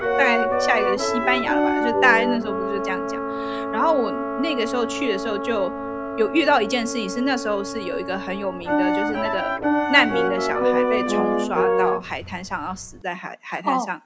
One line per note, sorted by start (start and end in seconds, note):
0.00 0.48 A#3
0.00 0.97 F#4
0.00 0.74 C#5
0.00 0.48 F#5
0.49 0.95 B3
0.49 0.98 D5
0.74 0.98 B4
0.95 1.43 C#4
0.95 1.44 E4
0.95 1.21 A4
0.95 1.46 E5
1.21 1.45 G4
1.44 2.40 D4
1.44 1.92 D4
1.44 1.92 F#4
1.44 1.92 F#5
1.92 2.39 G3
1.92 2.40 B4
1.92 8.64 E5
2.39 8.63 A3
2.39 8.64 C#4
2.39 10.08 A4
8.64 9.12 D4
8.64 9.11 D4
8.64 9.13 F#5
9.11 9.59 C#4
9.11 9.61 E4
9.11 9.24 G5
9.24 9.36 A5
9.37 9.61 G5
9.61 10.09 D4
9.61 10.07 D4
9.61 10.34 F#5
10.07 10.58 A#3
10.07 10.55 C#4
10.07 11.04 F#4
10.36 10.54 E5
10.54 11.05 B3
10.54 11.53 B3
10.54 11.50 D5
11.04 11.52 G#3
11.04 11.52 F4
11.52 12.01 F#3
11.52 12.00 A#3
11.52 12.02 F#4
11.52 12.02 C#5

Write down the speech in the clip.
大概下一个是西班牙了吧，就大家那时候不是就这样讲，然后我那个时候去的时候就。有遇到一件事情，是那时候是有一个很有名的，就是那个难民的小孩被冲刷到海滩上，然后死在海海滩上。